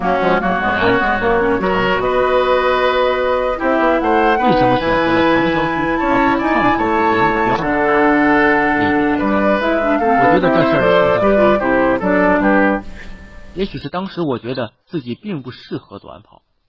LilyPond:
<<
  \new Staff \with { instrumentName = "flute" } { \time 4/4 \tempo 4 = 150 fis'4 cis''2.~ | cis''4 dis''2.~ | dis''4 e''4 fis''2 | gis''2. a''4 |
gis''4 a''2 fis''4~ | fis''2. d''4 | e''4 f''4 e''4 d''4~ | d''4 c''4 d''4 b'4 | }
  \new Staff \with { instrumentName = "oboe" } { \time 4/4 cis'4 fis'2. | ais'4 b'2.~ | b'4 g'4 c''4 b'4~ | b'2. cis''4 |
d''4 cis''2 a'4~ | a'2. b'4~ | b'4 a'4 g'8 c''4. | b'4 g'4 a'4 g'4 | }
  \new Staff \with { instrumentName = "clarinet" } { \time 4/4 ais8 gis8 ais8 b8 cis'8 b8 ais8 cis'8 | fis'1~ | fis'4 e'2 dis'4 | e'1~ |
e'2. d'4~ | d'1 | e'8 d'8 c'8 d'8 e'4 a'4 | g'8 f'8 e'4 d'2 | }
  \new Staff \with { instrumentName = "bassoon" } { \time 4/4 fis8 f8 fis8 gis8 ais8 gis8 ais4 | fis4 b2.~ | b4 c'8 b8 a4 b4 | e2. cis'4 |
dis'8 d'16 dis'16 a2 d4~ | d2. g4 | gis4 a8 b8 c'4 f4 | g4 c4 fis4 g4 | }
>>